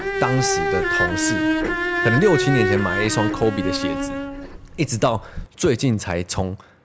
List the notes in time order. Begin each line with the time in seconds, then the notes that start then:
0.00 G4
0.83 F4
1.08 D#4
1.68 F4
2.21 F#4
2.79 F4
3.06 D#4
3.32 C#4